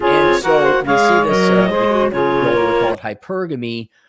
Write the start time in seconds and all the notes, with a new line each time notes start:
0.00 C#4 F4 G#4 C#5
0.23 C4
0.41 A#3 F#4 A#4 F#5
0.62 C5
0.85 G#3 G#4 C#5 F5
1.25 F#3 A#4 D#5
1.69 G#3 G#4 C5
1.90 F#4
2.10 C#3 F4 G#4 C#5
2.51 A#3 A#4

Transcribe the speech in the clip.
And so we see this. Uh, we Rollo would call it hypergamy.